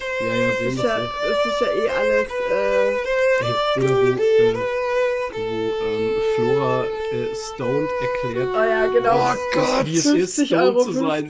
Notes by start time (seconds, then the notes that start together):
0.00 C5
0.76 D5
1.87 C5
2.29 B4
3.04 C5
3.41 D5
3.80 G4
4.18 A4
4.55 B4
5.32 A4
7.58 B4
8.34 F#4
9.13 B4